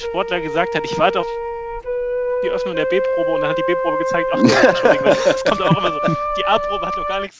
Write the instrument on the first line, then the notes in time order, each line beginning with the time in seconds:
flute
0.00 A#4
1.83 B4
2.72 C5
5.45 D5